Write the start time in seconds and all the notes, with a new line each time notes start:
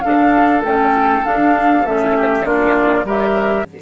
0.00 D4 A4 F5
0.63 A3 C#4 G5
1.23 D4 F5
1.84 A3 C#4 E5
2.16 G4
2.44 A#3 D4 F4 D5
3.04 G3 G4 A#4 E5